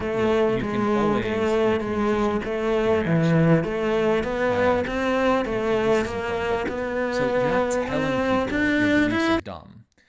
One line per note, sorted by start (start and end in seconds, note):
0.00 0.59 A3
0.62 1.22 G#3
1.23 1.80 A3
1.80 2.40 G#3
2.44 3.05 A3
3.05 3.64 E3
3.64 4.23 A3
4.23 4.84 B3
4.87 5.45 C4
5.45 6.05 A3
6.05 6.65 A#3
6.68 7.87 B3
7.87 8.47 C4
8.50 9.10 D4
9.10 9.40 E4